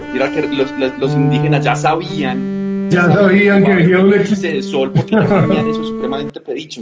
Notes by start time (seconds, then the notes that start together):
0.00 D4
1.03 D3
2.07 G3
5.25 A3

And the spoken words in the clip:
Y era que los, los, indígenas ya sabían. Ya sabían que había un eclipse de sol porque no tenían eso supremamente predicho.